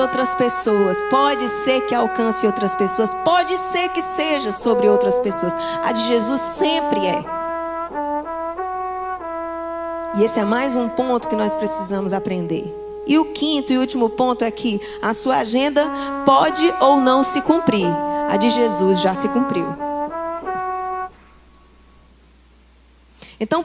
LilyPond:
\new Staff \with { instrumentName = "trombone" } { \time 4/4 \tempo 4 = 91 fis'4 gis'2 fis'4~ | fis'2. b4 | e'2 d'4 e'4 | d'8 e'8 fis'4 e'2~ |
e'4 dis'4 gis'2~ | gis'1 | cis'4 fis'4. e'8 d'4~ | d'4 cis'4 d'8 e'8 fis'4 | }